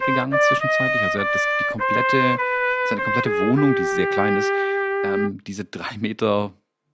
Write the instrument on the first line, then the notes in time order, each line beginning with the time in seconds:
trumpet
0.00 C5
0.31 D5
0.59 D#5
1.17 D5
1.79 C5
2.37 B4
2.97 C5
3.25 G#4
3.56 G4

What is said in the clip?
gegangen zwischenzeitlich. Also er hat das, die komplette, seine komplette Wohnung, die sehr klein ist, ähm, diese drei Meter